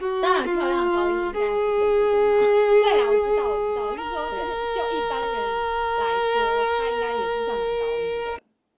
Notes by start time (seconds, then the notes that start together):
0.00 F#4
0.45 F4
1.33 G#4
3.97 A#4